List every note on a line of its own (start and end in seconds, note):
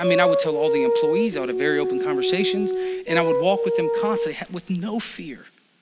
0.00 0.43 C#5
0.43 1.31 A#4
1.32 3.06 F#4
3.06 3.48 B4
3.48 4.36 A#4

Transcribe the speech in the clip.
I mean, I would tell all the employees, I would have very open conversations, and I would walk with them constantly with no fear